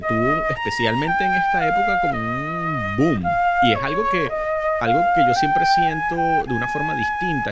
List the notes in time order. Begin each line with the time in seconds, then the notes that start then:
0.01 D#5
0.55 A#5
1.07 G5
1.60 F5
2.12 D#5
3.23 F5
3.75 C#5
4.29 D#5
4.85 F5
5.35 G5
5.88 G#5
6.16 G5
6.47 G#5